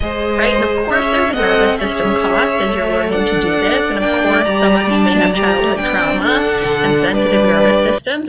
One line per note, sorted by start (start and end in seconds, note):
0.00 0.89 G#3
0.00 1.35 G#4
0.00 0.91 C5
0.00 0.89 D#5
0.89 1.34 C#4
0.89 1.33 C#5
0.89 1.33 E5
1.33 1.79 C4
1.33 1.78 A4
1.33 1.77 D#5
1.33 1.77 F#5
1.78 2.68 C#4
1.78 2.66 G#4
1.78 3.10 C#5
1.78 3.11 E5
2.66 3.13 A3
2.66 3.99 A4
3.10 4.01 D4
3.10 6.21 D5
3.10 4.00 F#5
3.99 4.23 A#3
3.99 4.44 D4
3.99 4.44 G5
4.24 4.45 A3
4.44 5.12 G3
4.44 4.89 G4
4.44 4.88 A#5
4.89 5.33 D4
4.89 5.32 A5
5.13 5.34 F#3
5.32 5.56 G3
5.32 5.77 G4
5.32 5.76 A#5
5.57 5.79 A3
5.76 6.00 B3
5.76 7.98 D4
5.76 6.20 G5
6.00 6.22 C4
6.22 6.64 D4
6.22 7.12 A4
6.22 7.13 F#5
6.64 7.09 D3
7.10 7.98 G3
7.10 7.98 B4
7.10 7.98 D5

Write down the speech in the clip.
Right. And of course, there's a nervous system cost as you're learning to do this. And of course, some of you may have childhood trauma and sensitive nervous systems.